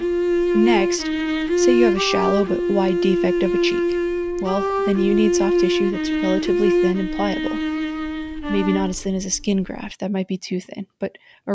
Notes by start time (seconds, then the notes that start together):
0.00 F4
0.98 D#4
1.48 F4
1.95 G4
2.47 F4
4.45 G4
4.95 F4
5.93 D#4
6.45 F4
6.94 D#4
8.42 D4